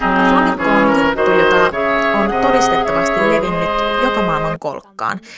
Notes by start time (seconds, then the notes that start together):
0.00 F#3 C4 D#4 G#4
0.56 E3 C#4 G#4 C#5
0.87 A#4
1.13 D#3 F#4 C5 D#5
1.71 C#3 G#4 C#5 E5
2.27 C3 D#5 F#5
2.83 C#3 C#5 E5
3.16 E3
3.42 G#3 C5 D#5